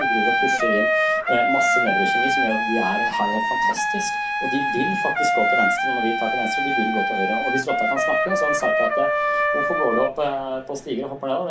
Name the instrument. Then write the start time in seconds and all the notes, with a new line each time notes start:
trumpet
0.00 G5
0.59 D#5
1.26 F5
1.86 G5
2.49 G#5
3.12 A#5
3.76 G#5
5.15 F5
5.77 G5
7.67 F5
7.95 D#5
8.28 D5
8.60 D#5
8.89 D5